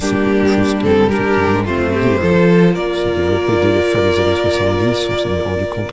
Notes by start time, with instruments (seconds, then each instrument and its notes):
0.00 cello G3, viola A#3, violin D4 G4
0.82 viola C4, violin A4
1.08 viola D4, violin G4 A#4
1.64 cello A3, viola C4, violin F4 C5
1.93 violin G4
2.19 cello F3, viola F4, violin A4
2.73 cello A#3, violin A#4 D5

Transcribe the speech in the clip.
c'est quelque chose qui a effectivement, j'ai dit, s'est développé dès les fins des années 70. On s'en est rendu compte